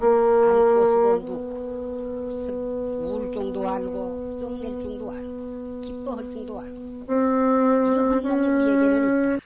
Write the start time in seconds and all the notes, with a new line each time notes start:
0.00 A#3
1.17 B3
7.07 C4
8.22 C#4